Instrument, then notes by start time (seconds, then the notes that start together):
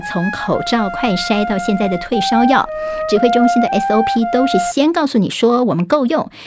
flute
0.00 G#5
0.52 F5
2.11 G5
2.64 D#5
3.15 F5
3.66 G5
4.20 F5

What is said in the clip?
从口罩、快筛到现在的退烧药，指挥中心的 SOP 都是先告诉你说我们够用，